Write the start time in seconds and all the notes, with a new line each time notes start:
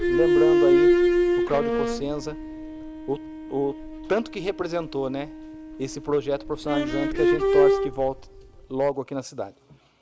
0.00 F4
1.52 A#3
2.00 D#4
6.66 D4
6.87 D#4
7.16 F4
7.39 G4